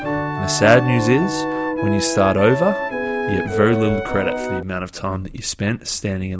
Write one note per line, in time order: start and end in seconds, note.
0.00 0.59 D3
0.00 1.75 F#4
0.00 0.29 D5
0.00 1.76 A5
0.35 0.59 E5
0.59 1.17 D4
0.59 0.87 D5
0.87 1.16 C5
1.19 1.77 D#4
1.19 2.34 B4
1.75 4.05 E4
1.75 2.32 E4
1.75 2.34 G#5
2.32 2.90 C#4
2.32 2.89 C#5
2.32 2.91 A5
2.89 3.48 B3
2.89 3.47 G#4
2.89 3.47 G#5
3.47 4.06 A3
3.47 4.06 C#5
3.47 4.62 F#5
4.05 4.63 B3
4.05 4.63 D#4
4.05 4.36 B4
4.36 4.63 F#4